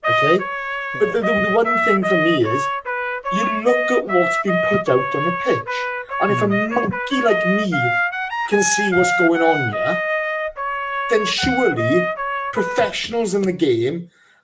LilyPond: \new Staff \with { instrumentName = "trumpet" } { \time 4/4 \tempo 4 = 148 dis''4 cis''2 dis''4 | e''4 dis''4 cis''4 b'4 | cis''4 dis''4 e''4 dis''4 | cis''2 b'4 cis''4 |
dis''8 cis''8 b'8 cis''8 dis''4 f''4 | fis''8 ais''8 gis''4 f''4 fis''4 | dis''2 cis''2 | fis''4 dis''4 cis''4 b'4 | }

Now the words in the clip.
Okay, but the, the, the one thing for me is you look at what's been put out on the pitch, and if a Hmm. monkey like me can see what's going on here, then surely professionals in the game